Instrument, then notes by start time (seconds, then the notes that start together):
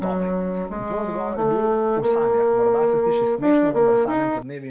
bassoon
0.00 F#3
0.69 G#3
1.35 A3
2.01 A#3
3.40 D4
3.73 A#3
4.07 D#4